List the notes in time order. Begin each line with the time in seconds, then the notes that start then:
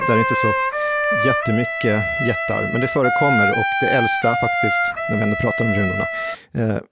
0.00 C5
0.71 D5
1.41 E5
3.02 F5
3.52 G5
4.22 F5
4.96 E5